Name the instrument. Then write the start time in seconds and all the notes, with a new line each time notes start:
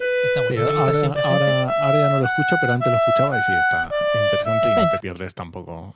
clarinet
0.00 B4
0.54 A4
1.14 D5
1.67 E5
2.22 F#5
2.79 E5
3.30 F#5
3.90 D5
4.44 E5